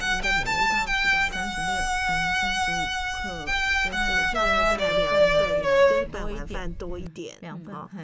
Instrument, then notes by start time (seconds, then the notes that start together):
violin
0.00 F#5
0.22 G5
0.45 A5
0.86 G5
1.32 F#5
3.46 G5
3.92 F#5
4.34 E5
4.78 D5
5.63 C#5